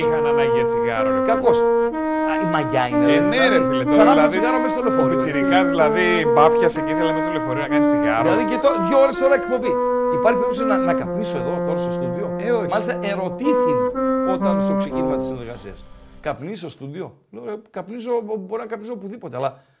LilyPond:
\new Staff \with { instrumentName = "bassoon" } { \time 4/4 \tempo 4 = 125 ais2 c'4 ais4 | dis'2 d'4 c'4 | d'4 dis'4 c'4 cis'4 | a4 ais4 dis'2 |
d'4 dis'4 e'4 f'4 | b2 c'4 f4~ | f1 | b4 c'4 g4 c4 | }